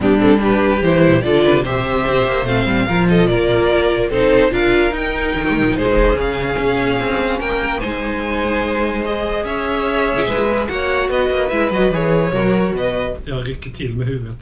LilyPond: <<
  \new Staff \with { instrumentName = "violin" } { \time 4/4 \tempo 4 = 146 g'8 a'8 b'4 c''4 d''4 | e''2 f''4. dis''8 | d''2 c''4 f''4 | g''2 c''4 f''4~ |
f''2 g''4 gis''4~ | gis''2 dis''4 e''4~ | e''2 fis''4 dis''4 | e''8 dis''8 cis''2 dis''4 | }
  \new Staff \with { instrumentName = "violin" } { \time 4/4 d'4 g'2 a'8 b'8 | c''2. ais'8 a'8 | ais'2 a'4 ais'4~ | ais'2 gis'2~ |
gis'2 ais'4 c''4~ | c''2. cis''4~ | cis''4 b'4 cis''4 b'4~ | b'2 ais'4 b'4 | }
  \new Staff \with { instrumentName = "viola" } { \time 4/4 b8 c'8 d'4 e'4 f'4 | g'2 c'4 f'4~ | f'2 dis'4 f'4 | dis'2. cis'4~ |
cis'2. dis'4~ | dis'2 gis'2~ | gis'2 fis'2 | e'8 fis'8 gis'4 fis'2 | }
  \new Staff \with { instrumentName = "cello" } { \time 4/4 g2 e4 d4 | c4 c'8 ais8 a8 g8 f4 | ais2 c'4 d'4 | dis'4 dis4 gis4 cis4 |
cis'4 c'4 ais4 gis4~ | gis2. cis'4~ | cis'4 gis4 ais4 b8 ais8 | gis8 fis8 e4 fis4 b,4 | }
>>